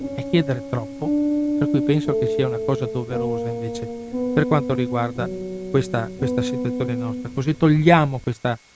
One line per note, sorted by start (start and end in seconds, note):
0.00 1.02 C#4
1.02 2.05 D4
2.05 3.08 A3
3.10 4.11 A#3
4.11 5.15 B3
5.18 6.19 F#3
6.19 7.22 B3